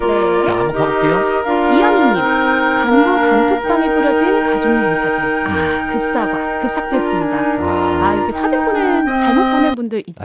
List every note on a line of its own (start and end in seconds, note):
0.00 0.70 A#3
0.00 0.71 F4
0.00 9.02 A#4
0.00 0.71 D5
0.71 1.43 D#4
0.71 1.45 G4
0.71 1.43 D#5
1.43 2.15 D4
1.43 2.18 F4
1.43 2.13 F5
2.13 2.87 C4
2.13 2.87 D#4
2.13 2.86 G5
2.87 3.60 A#3
2.87 3.59 D4
2.87 3.60 F5
3.63 6.14 D#3
3.63 6.88 D#4
3.63 7.06 G5
6.14 6.86 D#4
6.89 8.29 D4
6.89 7.25 F4
7.06 7.20 A#5
7.20 7.56 G#5
7.27 7.59 D#4
7.59 8.31 F4
7.59 8.32 A#5
8.29 9.02 D#4
8.29 8.70 D#4
8.29 9.74 G5
8.70 9.02 D4
9.02 9.74 C4
9.02 9.74 D#5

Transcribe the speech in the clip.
네. 자, 한번 가볼게요. 이현희님. 간부 단톡방에 뿌려진 가족여행 사진. 음. 아, 급사과, 급삭제했습니다. 아, 아, 이렇게 사진 보낸, 잘못 보낸 분들 있죠.